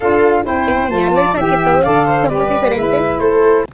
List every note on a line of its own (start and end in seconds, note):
0.00 0.45 D4
0.00 0.43 F4
0.00 0.45 A4
0.00 0.45 F5
0.43 0.89 C4
0.43 0.88 E4
0.43 1.15 C5
0.43 0.89 G5
0.89 1.35 F3
0.89 1.35 F4
0.89 1.35 A5
1.15 1.36 D5
1.36 1.83 E3
1.36 1.83 G4
1.36 1.82 E5
1.36 1.82 G5
1.82 2.29 D3
1.82 2.29 A4
1.82 2.05 D5
1.82 2.28 F5
2.05 2.28 C5
2.28 2.74 G3
2.28 2.75 G4
2.28 3.20 B4
2.28 2.74 D5
2.74 3.18 G#3
2.74 3.66 E4
2.74 3.19 E5
3.18 3.64 A3
3.18 3.66 A4
3.18 3.65 C5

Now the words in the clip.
enseñarles a que todos somos diferentes